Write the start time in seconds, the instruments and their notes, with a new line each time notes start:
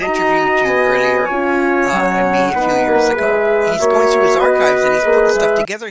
0.00 horn F#4, trumpet D#5, flute A#5
0.07 bassoon D#4
0.64 bassoon B3, flute G#5
1.25 bassoon C#4, horn F4, trumpet C#5
1.90 bassoon F#3, horn C#4, flute F#5
2.53 bassoon B3, horn D#4, trumpet B4
2.86 bassoon A#3
3.12 horn G#4, flute E5
3.19 bassoon G#3
3.79 bassoon A#3, horn F#4, trumpet C#5
4.38 bassoon B3, trumpet B4, flute D#5
5.02 bassoon A#3, horn G#4
5.34 bassoon G#3, flute E5